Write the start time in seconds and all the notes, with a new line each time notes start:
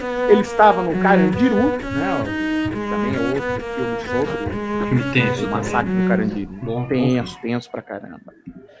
0.00 B3
0.44 A#3
0.93 F#3
1.33 B3
1.82 C#4
2.25 D#4
2.73 G#3
3.13 C#4
3.38 B3
3.60 A#3
4.06 B3
4.25 A#3
4.52 G#3
4.98 C#4
5.17 B3
5.38 A#3
5.67 G#3
5.84 F#3